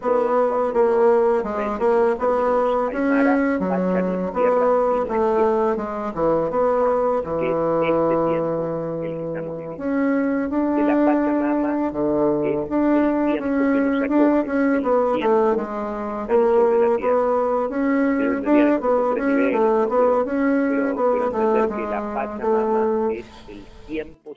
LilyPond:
\new Staff \with { instrumentName = "bassoon" } { \time 4/4 \tempo 4 = 83 b4 ais4 gis8 ais8 b4 | cis'4 fis4 b4 a4 | gis8 e8 b4 e2~ | e4. cis'4 d'4.~ |
d'8 d4 d'4 cis'4 d'8 | cis'8 b8 a8 gis4 ais4 b8~ | b8 cis'4 d'8 b8 cis'8 a8 b8 | cis'4 b8 a8 gis4 a4 | }